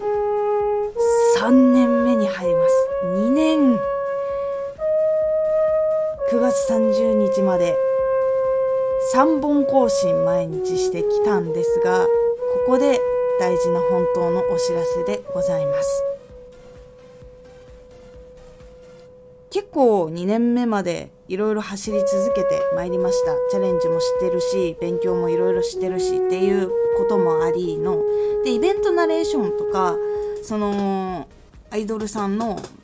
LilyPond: \new Staff \with { instrumentName = "horn" } { \time 4/4 \tempo 4 = 63 gis'4 ais'8 cis''4 c''8 cis''4~ | cis''4 dis''4. cis''8 c''4~ | c''2 cis''4 fis'8 gis'8 | ais'4 b'2. |
cis''4 b'2.~ | b'2. cis''4 | b'2 ais'4 fis'4 | ais'4 gis'2. | }